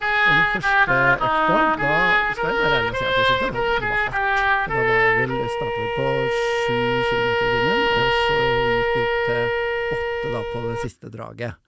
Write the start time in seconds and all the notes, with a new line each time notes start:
0.00 G#4
0.62 G4
0.86 F4
1.19 D#4
1.77 G#4
2.36 A#4
2.93 C5
3.54 A#4
3.80 G#4
4.12 G4
4.68 A4
5.28 A#4